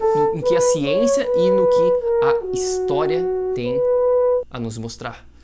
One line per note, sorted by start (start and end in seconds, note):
0.00 0.40 A4
0.42 0.82 B4
0.84 1.23 C#5
1.23 2.01 B4
2.01 2.41 A#4
2.41 3.61 F#4
3.63 4.43 B4